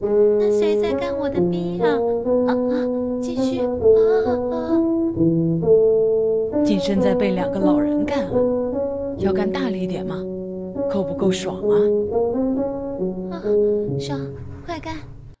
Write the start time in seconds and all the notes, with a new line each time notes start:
0.01 G#3
0.89 C#4
1.35 F3
1.79 A#3
2.24 B3
3.36 C4
3.57 B3
3.81 A3
4.24 B3
4.69 E4
5.16 E3
5.62 A3
6.52 D4
6.73 C#4
6.96 B3
7.37 C#4
7.61 D4
8.06 C#4
8.32 B3
8.72 C#4
9.19 F#3
10.75 C#4
11.20 F#3
11.61 G#3
12.11 A#3
12.33 C4
12.56 C#4
12.99 F#3
13.43 G#3
13.87 C#3